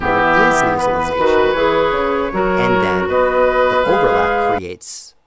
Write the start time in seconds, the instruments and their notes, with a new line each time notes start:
0.00 bassoon E3, clarinet B3, oboe G4, flute E5
0.76 flute B4, oboe B4
1.17 bassoon D#3, clarinet F#4
1.51 bassoon E3, clarinet G#4, flute C#5
1.91 bassoon C#3
2.32 bassoon F#3, clarinet F#4, oboe A#4
3.07 bassoon B3, oboe B4, flute D#5
3.83 bassoon G#3, clarinet G#4, flute F5